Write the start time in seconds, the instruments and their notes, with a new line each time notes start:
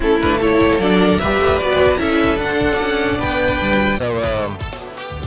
0.00 cello A3, viola C#4, violin E4 A4
0.20 viola D4, violin B4
0.40 viola E4, violin A4 C#5
0.78 cello F#3, viola D4, violin D5
1.18 cello G3, viola G4, violin B4 E5
1.38 cello A3
1.57 cello B3, viola F#4, violin D5
1.97 cello C#4, viola E4, violin A4 E5
2.37 cello D4, viola D4, violin F#5
2.80 cello C#4
3.18 cello B3, violin B4 G5
3.61 cello G3